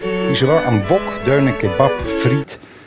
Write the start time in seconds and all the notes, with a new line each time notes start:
0.00 F#3 F#4 A4 C#5
0.20 E4
0.38 B3 D4 D5 F#5
0.82 G#3 B4 E5
1.20 A3 A4 C#5
1.63 B3 B4 D5
1.83 G#4
1.95 F#4
2.02 C#4 E4 A4 C#5